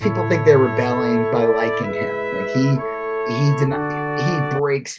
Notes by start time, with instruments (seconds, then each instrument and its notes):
0.00 tuba A2, trombone E4, horn A4, trumpet C#5
0.92 tuba A3
1.41 trumpet D5
1.83 tuba G#3, horn B4, trumpet E5
2.74 tuba A3, horn A4, trumpet C#5
3.68 tuba D3, trombone F#4, trumpet D5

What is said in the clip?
people think they're rebelling by liking him. Like he he did not he breaks